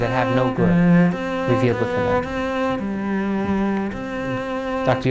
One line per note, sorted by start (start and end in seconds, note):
0.00 0.56 C4
0.57 1.11 F3
1.11 1.67 C4
1.71 2.23 B3
2.23 2.79 C4
2.79 3.91 G3
3.92 5.04 C4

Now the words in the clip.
that have no good revealed within them. Dr.